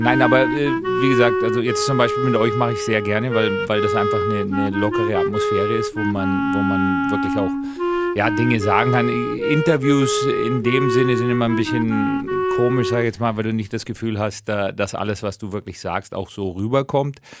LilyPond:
\new Staff \with { instrumentName = "clarinet" } { \time 4/4 \tempo 4 = 147 dis'4. e'8 fis'2 | gis'1 | ais'4 gis'2 cis'8 dis'8 | f'8 g'8 gis'4. dis'8 cis'4~ |
cis'2. f'4 | dis'4 gis'2 ais'4 | gis'2 fis'2 | e'8 dis'8 cis'4 fis'2 | }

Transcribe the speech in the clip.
Nein, aber äh, wie gesagt, also jetzt zum Beispiel mit euch mache ich sehr gerne, weil, weil das einfach eine, eine lockere Atmosphäre ist, wo man, wo man wirklich auch ja, Dinge sagen kann. Interviews in dem Sinne sind immer ein bisschen komisch, sage ich jetzt mal, weil du nicht das Gefühl hast, äh, dass alles, was du wirklich sagst, auch so rüberkommt.